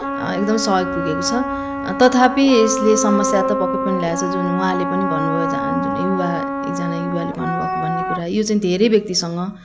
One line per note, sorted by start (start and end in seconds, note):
0.00 2.47 C#4
2.48 4.08 C4
4.08 7.36 C#4
7.37 8.19 F#4